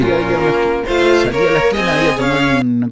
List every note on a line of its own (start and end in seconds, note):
0.00 0.39 A#2
0.00 0.86 C#4
0.00 0.85 F4
0.00 0.87 A#4
0.39 0.83 A#3
0.85 1.31 A3
0.85 1.31 F4
0.85 1.28 C5
0.85 1.31 F5
1.31 1.75 A#3
1.31 1.72 A#4
1.31 1.76 A#4
1.31 1.73 C#5
1.72 2.18 C4
1.72 2.59 G#4
1.72 2.17 D#5
1.72 2.20 G#5
2.17 2.62 C#4
2.17 2.61 C#5
2.17 2.62 F5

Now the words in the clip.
fui ahí a una esqui- eh, salí a la esquina ahí a tomar un